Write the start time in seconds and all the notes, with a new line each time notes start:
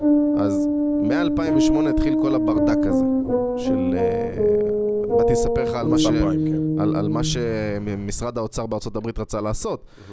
0.00 D4
1.46 D#4
2.55 D4
2.88 C4
3.28 B3
3.64 C4
3.96 A#3
4.36 G#3
5.09 A#3
5.82 D#3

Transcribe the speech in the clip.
אז מ-2008 התחיל כל הברדק הזה. של... אה, באתי לספר לך על מה, ש... פריים, כן. על, על מה שמשרד האוצר בארצות הברית רצה לעשות.